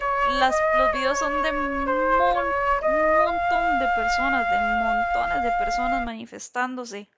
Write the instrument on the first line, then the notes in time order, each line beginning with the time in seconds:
flute
0.00 C#5
0.48 D#5
0.93 C#5
1.86 C5
2.34 C#5
2.81 D#5
3.26 F5